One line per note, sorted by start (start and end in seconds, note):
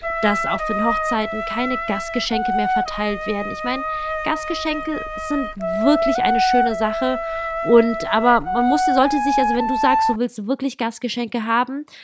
0.02 0.58 E5
0.58 1.14 D#5
1.14 2.28 E5
2.29 2.84 F#5
2.84 5.56 D#5
5.59 6.14 E5
6.14 6.68 F#5
6.68 8.40 E5
8.43 8.99 F#5
8.99 9.56 G#5
9.57 10.14 A5